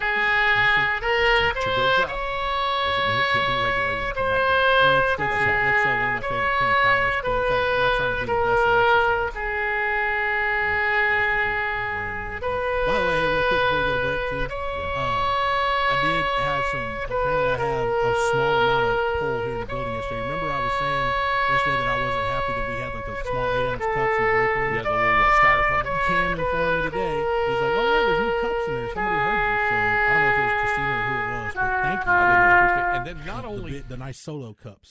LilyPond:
\new Staff \with { instrumentName = "oboe" } { \time 4/4 \tempo 4 = 58 gis'4 ais'8 c''8 cis''2 | c''4 gis'4 cis''4 b'4 | ais'4 gis'2. | b'2 cis''2~ |
cis''8 b'8 ais'2 cis''4~ | cis''2~ cis''8 b'8 a'4 | d''4 cis''8 b'8 ais'2 | gis'2~ gis'8 fis'8 f'4 | }